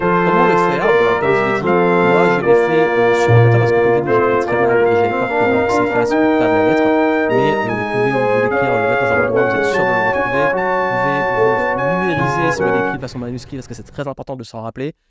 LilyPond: <<
  \new Staff \with { instrumentName = "trumpet" } { \time 4/4 \tempo 4 = 148 c''2 d''4 e''4 | f''2 d''2~ | d''2 c''4 d''8 ais'8 | f''2. g''4~ |
g''2 ais''4 gis''4~ | gis''4 f''2 fis''4 | a''4 gis''4 a''2~ | a''4 gis''2 fis''4 | }
  \new Staff \with { instrumentName = "horn" } { \time 4/4 a'2 ais'2 | a'2 f'2~ | f'1~ | f'4 ais'2.~ |
ais'2. gis'4 | c''4 cis''2.~ | cis''1~ | cis''2~ cis''8 b'8 ais'4 | }
  \new Staff \with { instrumentName = "trombone" } { \time 4/4 f'2. g'4 | c'2 ais2~ | ais2 c'4 ais4~ | ais8 c'8 d'8 dis'8 f'8 d'8 dis'4~ |
dis'1 | gis'2. cis'4 | fis'4. f'8 fis'2~ | fis'2 f'4 cis'4 | }
  \new Staff \with { instrumentName = "tuba" } { \time 4/4 f2 ais4 g4 | f2 ais2 | ais,4 ais4 a4 ais4~ | ais4. c'8 d'8 ais8 dis'4~ |
dis'2 g4 gis4~ | gis4 cis'4. b8 a8 gis8 | fis4 cis'4 fis2 | a8 b8 cis'4 cis4 fis4 | }
>>